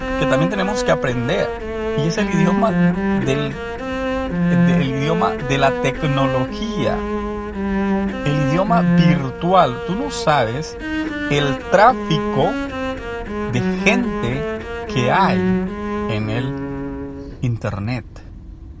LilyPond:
\new Staff \with { instrumentName = "cello" } { \time 4/4 \tempo 4 = 111 c'4 b4 ais4 a4 | g4 f8 g8 a8 ais8 c'4 | f4 a4 b4 c'4 | gis2 g4 c'4 |
f4 ais2. | dis'8 d'8 c'8 ais8 gis4 cis'8 c'8 | ais8 gis8 fis8 g8 gis8 a8 ais8 gis8 | fis4 gis4 cis2 | }